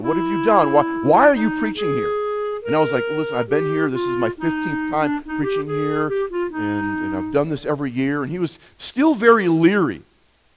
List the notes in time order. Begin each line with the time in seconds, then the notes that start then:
0.00 E4
1.32 D#4
1.75 G#4
2.62 A#4
3.48 G4
3.91 F4
4.37 D#4
4.98 D4
5.25 D#4
5.42 G4
5.65 G#4
6.07 G4
6.30 F4
6.50 D#4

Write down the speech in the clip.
What have you done? Why, why are you preaching here? And I was like, listen, I've been here. This is my 15th time preaching here, and, and I've done this every year. And he was still very leery.